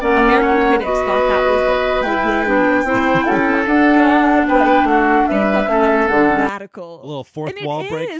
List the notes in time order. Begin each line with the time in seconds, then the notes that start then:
0.00 A#3 C#4 D5 F#5
0.41 C#5
0.79 B3 F#4 B4 D#5
2.01 E4 G5
2.45 B3 D4
2.83 C4 E4 C5
3.25 C#4 A4
3.66 D4 F#5
4.47 B3 B4 G5
4.83 A3 F#5
4.89 F#4
5.27 G3 B4 E5
5.67 A3 C#4 A4
6.07 D3 D4 F#5
6.29 C#4